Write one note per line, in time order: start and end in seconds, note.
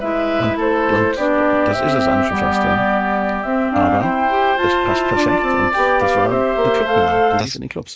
0.00 0.56 G#3
0.00 1.16 E4
0.00 0.57 B4
0.00 0.57 E5
0.56 1.13 A3
0.56 1.14 A4
0.56 1.17 C5
1.15 1.73 B3
1.15 1.73 D4
1.15 4.00 G4
1.15 1.72 D5
1.72 2.30 C4
1.72 2.29 C4
1.72 2.29 E5
2.29 3.43 G3
2.29 3.43 B3
2.29 3.42 D5
3.42 3.70 C4
3.42 4.29 C4
3.42 3.71 E5
3.70 3.99 D4
3.70 4.00 F5
4.00 4.56 E4
4.00 5.15 C5
4.00 4.57 G5
4.29 4.57 G4
4.56 4.85 F4
4.56 5.72 F4
4.56 5.71 A5
4.86 5.14 E4
5.14 5.42 D4
5.14 6.29 D5
5.42 5.71 C4
5.73 6.29 B3
5.73 6.86 G4
5.73 6.00 G5
6.00 6.29 F5
6.29 6.55 C4
6.29 7.41 C5
6.29 6.86 E5
6.55 6.84 A#3
6.84 7.41 A3
6.84 7.41 A4
6.84 7.41 F5